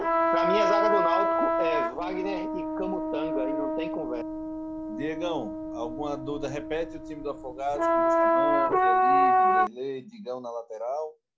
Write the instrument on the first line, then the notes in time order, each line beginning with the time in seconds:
trombone
0.00 E4
1.93 D#4
7.74 E4
8.72 F#4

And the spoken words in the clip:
Para mim, a zaga do Náutico é Wagner e Camutanga, e não tem conversa. Diegão, alguma dúvida? Repete o time do Afogados com Bustamante, Elide, Derlei, Digão na lateral